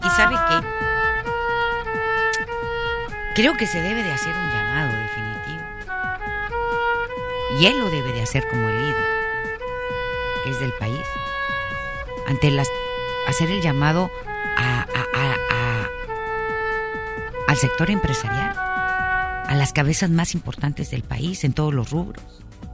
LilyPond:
\new Staff \with { instrumentName = "oboe" } { \time 4/4 \tempo 4 = 97 f'8 e'8 a'4 ais'4 a'4 | ais'4 gis'2.~ | gis'4. fis'8 gis'8 ais'4 b'8~ | b'4. a'2 b'8~ |
b'4. cis''2 b'8~ | b'2. gis'4 | b'2 a'2 | b'4 a'8 g'8 fis'2 | }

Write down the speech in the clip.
¿Y sabe qué? Creo que se debe de hacer un llamado definitivo. Y él lo debe de hacer como el líder, que es del país. Ante las hacer el llamado a, al sector empresarial, a las cabezas más importantes del país en todos los rubros,